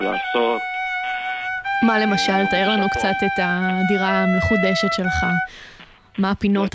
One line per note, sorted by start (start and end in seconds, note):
0.00 0.12 F#5
0.12 0.23 G5
0.23 1.63 F#5
1.63 3.60 G5
3.60 4.07 F#5
4.07 5.01 E5
5.02 5.49 F#5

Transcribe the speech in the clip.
לעשות. מה למשל, אה, תאר לנו. קצת את הדירה המחודשת שלך. מה הפינות